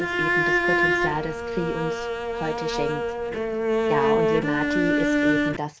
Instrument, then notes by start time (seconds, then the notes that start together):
cello
0.00 F4
1.10 A#3
3.34 A3
4.42 D4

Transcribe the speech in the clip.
ist eben das Potenzial, das Kri uns heute schenkt. Ja, und Lemati ist eben das,